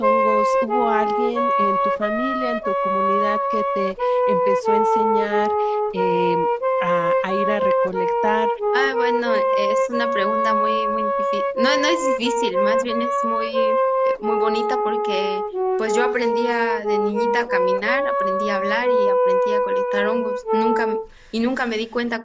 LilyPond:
\new Staff \with { instrumentName = "saxophone" } { \time 4/4 \tempo 4 = 91 c''4 gis'4 cis''4 dis''4 | cis''2 b'4 a'4 | gis'4 ais'4 c''4 cis''8 c''8 | ais'4 gis'8 ais'8 c''4 cis''4~ |
cis''4. c''4 ais'8 c''8 cis''8~ | cis''8 c''4 gis'2 fis'8 | gis'8 ais'4 gis'8 ais'8 b'8 cis''4~ | cis''8 b'2~ b'8 a'4 | }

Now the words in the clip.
hongos? ¿Hubo alguien en tu familia, en tu comunidad que te empezó a enseñar eh, a, ir a recolectar? Ah, bueno, es una pregunta muy, muy difícil. No, no es difícil, más bien es muy, muy bonita porque pues yo aprendía de niñita a caminar, aprendí a hablar y aprendí a colectar hongos. Nunca y nunca me di cuenta